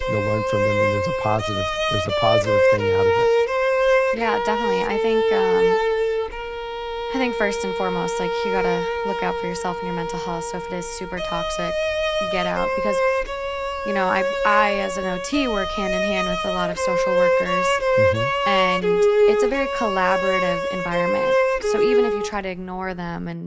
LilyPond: \new Staff \with { instrumentName = "violin" } { \time 4/4 \tempo 4 = 86 c''2 dis''4 d''8 c''8 | ais'4 c''4 ais'4 a'4~ | a'4 ais'2.~ | ais'1 |
dis''2 c''4 cis''4~ | cis''2 dis''2 | c''4 cis''8 c''8 cis''4 gis'4 | cis''2 c''4 gis'4 | }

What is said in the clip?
You'll learn from them, and there's a positive there's a positive thing out of it. Yeah, definitely. I think um I think first and foremost, like you gotta look out for yourself and your mental health. So if it is super toxic, get out because you know, I I as an OT work hand in hand with a lot of social workers and it's a very collaborative environment. So even if you try to ignore them and